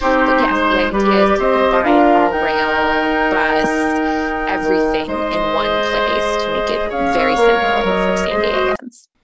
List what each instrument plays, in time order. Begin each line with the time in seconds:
0.00 bassoon C4, clarinet D#4, oboe G4, flute C5
0.46 bassoon G#3, oboe C5
0.91 bassoon G3, clarinet G4, oboe B4, flute D5
1.37 bassoon C4, oboe C5, flute D#5
1.83 bassoon D4, clarinet F4, oboe A#4, flute F5
2.31 bassoon D#4, clarinet D#4, flute G5
4.62 bassoon D#3
5.07 bassoon G#3, oboe C5, flute D#5
5.54 clarinet G#4
6.89 bassoon C#4, oboe C#5, flute F5
7.15 bassoon C4
7.36 bassoon A#3, clarinet A#4
7.61 bassoon G#3
7.83 bassoon F#3, flute D#5
8.29 bassoon G#3, clarinet G#4, oboe C5
8.51 clarinet F#4